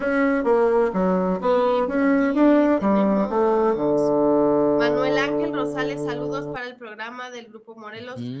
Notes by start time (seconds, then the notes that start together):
0.00 C#4
0.44 A#3
0.93 F#3
1.40 B3
1.87 C#4
2.34 D4
2.81 G3
3.29 A3
3.75 D3